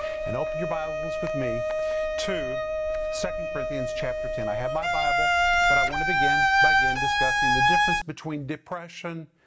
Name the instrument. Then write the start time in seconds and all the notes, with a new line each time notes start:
violin
0.00 D#5
4.82 F5
5.92 G5
6.95 G#5